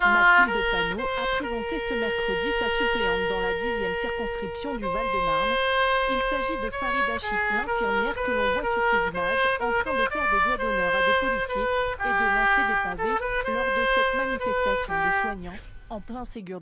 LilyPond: \new Staff \with { instrumentName = "oboe" } { \time 4/4 \tempo 4 = 125 f'4 ais'4 c''4 ais'4~ | ais'1~ | ais'2 c''2~ | c''2 cis''4 gis'4 |
ais'4 b'4 ais'4 c''4 | ais'8 c''8 d''4 c''2 | b'4 g'2 a'8 b'8 | c''2 b'4 g'4 | }